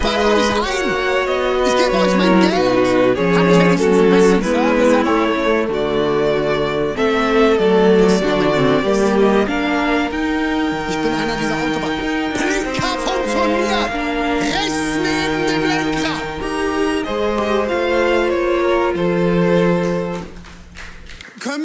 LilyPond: <<
  \new Staff \with { instrumentName = "violin" } { \time 4/4 \tempo 4 = 95 dis''4 fis''4 dis''4 cis''4 | b'4 cis''4 a'4 b'4 | cis''4 d''2 e''4 | d''2~ d''8 dis''8 f''4 |
g''1~ | g''4 f''2 g''4~ | g''2 ais''4 dis''4 | f''4 cis''4 c''2 | }
  \new Staff \with { instrumentName = "violin" } { \time 4/4 b'4 cis''4. b'4 ais'8 | fis'4 gis'4 fis'4 e'4~ | e'4 fis'2 a'4~ | a'4 fis'4 g'4 ais'4~ |
ais'1 | c''2 ais'2~ | ais'2. c''4~ | c''4. ais'8 a'2 | }
  \new Staff \with { instrumentName = "viola" } { \time 4/4 gis'4 fis'2~ fis'8 e'8 | dis'4 cis'2 b4 | a2. c'4 | a4 d'8 c'8 ais4 d'4 |
dis'1~ | dis'2 d'4 dis'4~ | dis'2 g'4 gis'8 g'8 | f'1 | }
  \new Staff \with { instrumentName = "cello" } { \time 4/4 gis4 ais4 b4 fis4 | b,4 f4 fis4 gis4 | a4 d2 a4 | fis4 d4 g4 ais4 |
dis'4 dis2 dis'8 d'8 | c'8 ais8 gis4 ais4 dis4~ | dis2 dis'4 gis4 | a4 ais4 f2 | }
>>